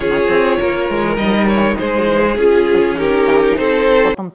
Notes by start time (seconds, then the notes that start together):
0.00 C#4 F4 G#4 C#5
0.28 C4
0.59 A#3 A#4
0.89 G#3
1.16 G3 D#4 D#5
1.47 C#5
1.78 G#3 G#4 C5
2.36 C#4 F4 G#4
2.96 D#4 G4 A#4
3.57 C4 A4 C5